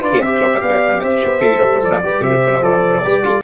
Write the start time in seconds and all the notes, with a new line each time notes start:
0.00 D4 F4 B4 D5
0.19 C4 G4 C5 E5
0.61 B3 D5 F5
1.01 C4 C5 E5
1.23 B3
1.40 A3 A4
1.62 G3
1.82 F3 D5
2.03 G3 G4 B4
2.20 C3 C5 E5
2.61 F3 A4 D5
3.03 G3 G4 B4
3.23 F4 A4